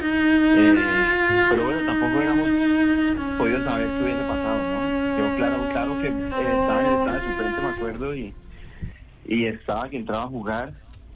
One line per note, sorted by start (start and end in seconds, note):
0.00 0.76 D#4
0.76 1.55 F4
1.58 3.16 D#4
3.16 6.31 C#4
6.31 7.10 C4
7.11 7.89 F4